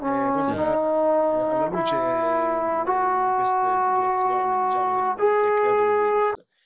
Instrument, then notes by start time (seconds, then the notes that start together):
trombone
0.00 C#4
0.56 D#4
1.73 E4
2.86 F#4
5.18 G#4